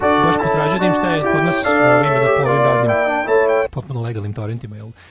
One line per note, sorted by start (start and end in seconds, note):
0.00 0.40 D4
0.00 0.40 F#4
0.00 0.80 A4
0.00 0.38 D5
0.38 0.79 C#4
0.38 0.79 E4
0.38 1.20 A5
0.79 1.20 D4
0.79 1.20 F#4
0.79 1.42 D5
1.21 1.64 E4
1.21 1.62 G4
1.21 1.64 G5
1.43 1.63 C#5
1.63 2.05 D4
1.63 2.25 A4
1.63 2.03 D5
1.63 2.04 F5
2.03 2.43 A3
2.03 2.43 C#5
2.03 2.44 E5
2.25 2.45 G4
2.43 3.24 A#3
2.43 2.87 F4
2.43 2.85 D5
2.43 3.26 D5
2.87 3.06 E4
2.87 3.27 G5
3.06 3.24 D4
3.24 3.66 A3
3.24 3.65 E4
3.24 3.66 C#5
3.24 3.48 A5
3.48 3.66 G5